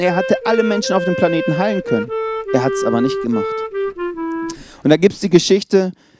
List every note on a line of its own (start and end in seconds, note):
0.00 0.41 C5
0.41 0.82 A#4
0.82 1.84 C5
1.84 2.05 A#4
2.07 2.45 A4
2.45 3.27 G4
3.29 3.71 A4
3.71 3.92 G4
3.95 4.13 F4
4.13 4.54 E4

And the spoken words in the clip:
Er hatte alle Menschen auf dem Planeten heilen können. Er hat es aber nicht gemacht. Und da gibt es die Geschichte